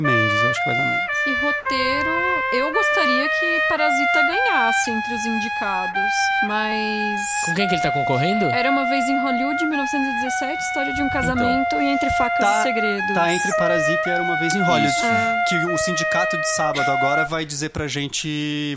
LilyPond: \new Staff \with { instrumentName = "trumpet" } { \time 4/4 \tempo 4 = 111 d''4 f''4 d''4 c''4~ | c''4 d''4 dis''4 f''4 | g''4 gis''2 g''4 | gis''2 f''2~ |
f''2 gis''4 fis''4~ | fis''4 f''2. | gis''4 dis''4 fis''4 f''4~ | f''4 dis''2 f''4 | }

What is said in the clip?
Mendes, eu acho que vai dar Mendes. E roteiro, eu gostaria que Parasita ganhasse entre os indicados, mas Com quem que ele tá concorrendo? Era uma vez em Hollywood, 1917, história de um casamento e entre facas e segredos. tá entre Parasita e Era Uma Vez em Hollywood. Isso. Que o sindicato de sábado agora vai dizer pra gente,